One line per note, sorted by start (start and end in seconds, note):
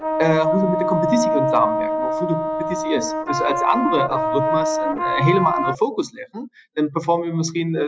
0.00 3.26 D#4
3.26 4.08 F4
4.14 4.96 D#4
4.96 5.75 F4